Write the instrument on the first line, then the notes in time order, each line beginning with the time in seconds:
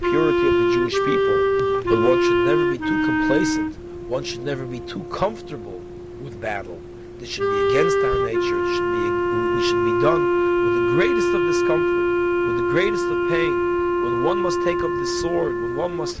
clarinet
0.01 F4
0.91 G4
1.84 F4
2.79 D#4
3.69 F4
7.37 G4
8.30 F4